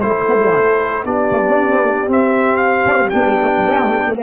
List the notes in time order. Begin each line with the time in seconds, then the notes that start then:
0.00 A3 E4 A4 C5
1.04 B3 D4 G4 D5
2.07 C4 E5
2.56 F5
3.09 B3 D4 G5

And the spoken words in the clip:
مقتدرا. فالظلم ترجع عقباه إلى